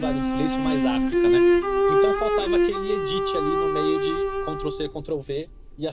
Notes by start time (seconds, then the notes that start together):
0.00 C4
1.12 F4
1.61 G4
2.16 G#4
2.45 F4
2.71 G4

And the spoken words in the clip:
Vale do Silício, mais África, né? Então faltava aquele edit ali no meio de Ctrl C, Ctrl V, e a